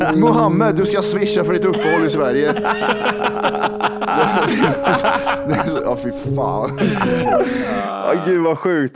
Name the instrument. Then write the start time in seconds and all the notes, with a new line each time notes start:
tuba
0.00 D#3
0.77 G#3
4.67 C#4
6.24 C#3
7.02 B3